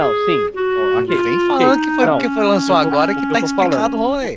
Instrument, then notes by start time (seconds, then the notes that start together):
clarinet
0.00 G#4
0.53 F#4
1.06 F4
1.59 D#4
2.09 C#4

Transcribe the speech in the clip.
Não, sim. Ó, Não vem falando que foi Não, porque foi lançou agora que que tá explicado o rolê.